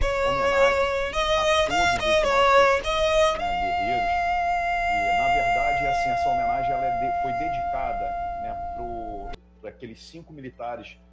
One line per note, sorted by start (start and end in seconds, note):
0.01 1.12 C#5
1.12 1.69 D#5
1.70 1.98 F5
1.99 2.23 D#5
2.23 2.80 C#5
2.84 3.38 D#5
3.38 9.33 F5